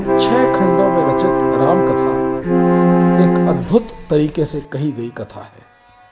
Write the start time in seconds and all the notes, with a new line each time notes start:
0.00 C3 E4 G4
0.07 C5
2.42 F3 C4 F4 G#4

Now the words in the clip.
छह खंडों में रचित राम कथा एक अद्भुत तरीके से कही गई कथा है।